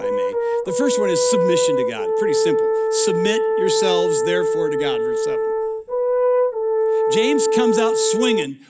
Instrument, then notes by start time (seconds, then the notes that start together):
horn
0.00 B4
0.32 A#4
0.66 B4
1.96 A4
5.88 B4
6.52 A4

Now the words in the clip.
I may. The first one is submission to God. Pretty simple. Submit yourselves, therefore, to God, verse 7. James comes out swinging